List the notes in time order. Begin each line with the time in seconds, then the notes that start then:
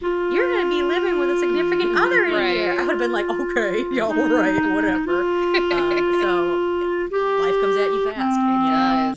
0.01 F4
4.08 D#4
5.06 F4
7.10 G4
8.15 C4